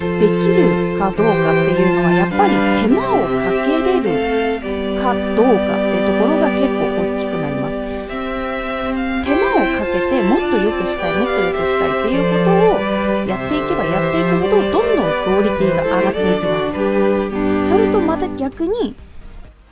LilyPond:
<<
  \new Staff \with { instrumentName = "violin" } { \time 4/4 \tempo 4 = 104 c''2 g''4 a''4 | f''4 e''2 f''4 | d''1~ | d''2 e''4. f''8 |
g''4 a''2 g''8 f''8 | e''4 d''2 e''4~ | e''4 d''2 c''4 | d''4 b'4 g'2 | }
  \new Staff \with { instrumentName = "violin" } { \time 4/4 a'2 c''2 | b'4 g'2 a'4 | g'1~ | g'1 |
c''2 d''2 | c''2 b'4 c''4~ | c''2 b'4. a'16 g'16 | a'8 fis'8 g'4 d'2 | }
  \new Staff \with { instrumentName = "viola" } { \time 4/4 f'2 g'4 f'4 | d'4 c'2. | b1~ | b2 c'2 |
g'8 e'8 f'2 g'4~ | g'4 a'4 g'2~ | g'2.~ g'8 e'8 | d'2 b2 | }
  \new Staff \with { instrumentName = "cello" } { \time 4/4 f2 e4 f4 | g4 c4 c'4 a4 | g1~ | g2 c'2 |
e'8 c'8 f'8 e'8 d'8 c'8 b4 | c'4 f4 g4 c8 d8 | e8 f8 g8 a8 b8 g8 e8 a8 | fis8 d8 g4 g,2 | }
>>